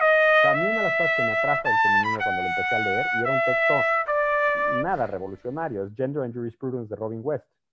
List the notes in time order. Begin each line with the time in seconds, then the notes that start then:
0.00 D#5
0.54 E5
1.64 A5
2.03 B5
2.19 F#5
3.25 E5
4.06 D5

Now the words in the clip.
O sea, a mí una de las cosas que me atrajo del feminismo cuando lo empecé a leer, y era un texto nada revolucionario, es Gender and Jurisprudence de Robin West,